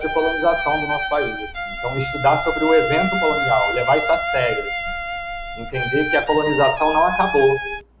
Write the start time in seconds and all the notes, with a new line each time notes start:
0.00 G5
1.53 F5
5.73 G5
6.26 A#5
6.77 G#5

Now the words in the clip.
de colonização do nosso país. Assim. Então, estudar sobre o evento colonial, levar isso a sério. Assim. Entender que a colonização não acabou,